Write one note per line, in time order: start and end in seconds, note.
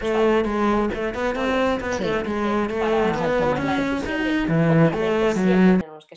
0.01 0.45 A3
0.45 0.89 G#3
0.93 1.14 A3
1.14 1.35 B3
1.35 1.80 C4
1.80 2.02 B3
2.02 2.24 A3
2.25 2.69 G#3
2.69 3.14 A3
3.14 3.57 B3
3.57 4.01 C#4
4.05 4.48 D#4
4.48 4.92 E3
4.92 5.35 A3
5.35 5.80 F#3